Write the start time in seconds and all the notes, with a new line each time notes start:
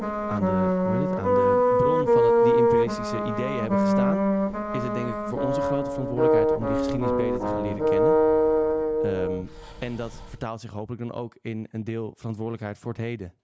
0.00 G#3
0.40 F#3
1.22 B3
2.05 A#3
2.85 G#3
3.68 G3
4.52 G#3
5.33 C#3
6.16 D#3
6.60 C#3
6.98 B2
7.39 G#2
7.78 D#3